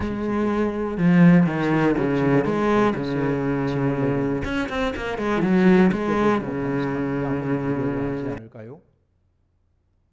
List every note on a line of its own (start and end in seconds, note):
0.00 0.97 G#3
0.97 1.46 F3
1.46 1.95 D#3
1.97 2.44 C#3
2.44 2.94 G#3
2.95 4.42 C#3
4.44 4.69 C#4
4.69 4.93 C4
4.96 5.18 A#3
5.18 5.42 G#3
5.42 5.91 F#3
5.92 6.41 G#3
6.41 8.38 C#3